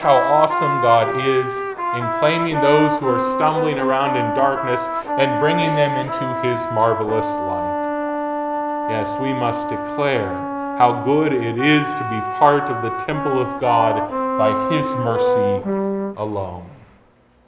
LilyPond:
\new Staff \with { instrumentName = "trombone" } { \time 4/4 \tempo 4 = 119 e'4 f'4 g'4. f'8 | e'4 d'4 c'4 b8 c'8 | d'4 e'4 d'2 | e'2 d'2~ |
d'1 | cis'2. fis'4~ | fis'2 cis'4 d'4 | c'2 b4 g4 | }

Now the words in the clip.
how awesome God is in claiming those who are stumbling around in darkness and bringing them into his marvelous light. Yes, we must declare how good it is to be part of the temple of God by His mercy alone.